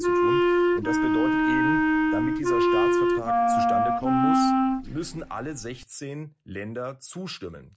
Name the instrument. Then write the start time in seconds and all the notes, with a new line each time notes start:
clarinet
0.00 F4
0.81 D#4
2.41 F4
3.22 A#3
4.01 C4